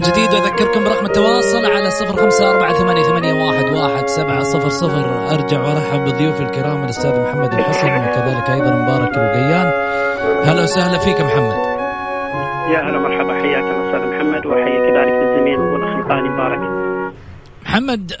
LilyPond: <<
  \new Staff \with { instrumentName = "trumpet" } { \time 4/4 \tempo 4 = 112 gis''4 cis''4 dis''2 | f''4 cis''4 dis''4 f''4~ | f''4 fis''2.~ | fis''2 a''4 gis''4 |
fis''4 f''2 fis''4 | a''2 gis''2 | fis''2. dis''4~ | dis''4 cis''4 b'4 ais'4 | }
  \new Staff \with { instrumentName = "horn" } { \time 4/4 c''4 ais'8 c''8 cis''2 | c''4 ais'4 gis'2~ | gis'4 ais'2.~ | ais'4 b'4 cis''4 d''8 cis''8~ |
cis''8 b'8 cis''2.~ | cis''2.~ cis''8 b'8 | ais'2. fis'4~ | fis'4 gis'4 fis'8 f'8 fis'4 | }
  \new Staff \with { instrumentName = "trombone" } { \time 4/4 f'2 ais'4 gis'4 | f'2 dis'4 cis'4~ | cis'1~ | cis'4 dis'8. fis'4.~ fis'16 f'8 |
fis'4 gis'2 cis'4 | fis'2. f'4 | cis'2. b4~ | b4. gis8 cis'2 | }
  \new Staff \with { instrumentName = "tuba" } { \time 4/4 f4 ais4 g4 gis4 | a4 ais4 c'4 cis'4 | cis4 fis2.~ | fis4 b4 fis4 b8 cis'8 |
d'4 cis'2 a8 gis8 | fis8 gis8 a8 b8 cis'4 cis4 | fis2. b4~ | b4 f4 cis4 fis4 | }
>>